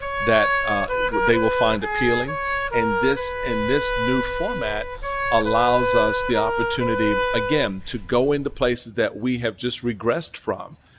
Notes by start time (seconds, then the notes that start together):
0.00 C#5
0.88 B4
1.11 A#4
1.31 B4
1.81 G#4
2.26 C#5
2.70 A#4
3.15 B4
5.02 C#5
5.44 B4
6.33 A#4
6.79 B4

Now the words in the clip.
that uh, they will find appealing. And this, in this new format, allows us the opportunity, again, to go into places that we have just regressed from.